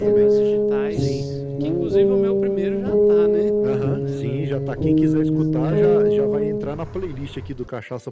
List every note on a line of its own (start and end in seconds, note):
0.00 0.95 G#3
0.97 1.90 C#3
1.90 2.85 G3
2.86 3.81 G#3
3.81 4.76 C#3
4.80 5.71 D#3
5.71 6.66 G#3